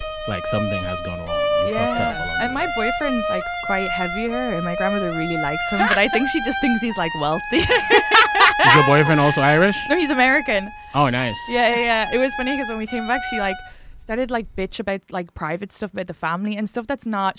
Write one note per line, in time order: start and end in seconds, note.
0.00 1.26 D#5
1.27 1.69 D5
1.71 1.92 D#5
1.92 2.12 F5
2.12 2.55 F#5
2.58 3.00 F5
3.00 3.41 D#5
3.41 4.27 F5
4.30 5.11 D#5
5.11 5.97 F5
6.02 6.87 G5
6.88 7.31 A#5
7.31 11.16 G#5
11.16 11.97 A#5
11.97 12.83 G#5
12.87 13.73 F#5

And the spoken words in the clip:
it's like something has gone wrong. You fucked up along and the my way. boyfriend's like quite heavier, and my grandmother really likes him, but I think she just thinks he's like wealthy. Is your boyfriend also Irish? no, he's American. Oh, nice. Yeah, yeah, yeah. It was funny because when we came back, she like started like bitch about like private stuff about the family and stuff that's not.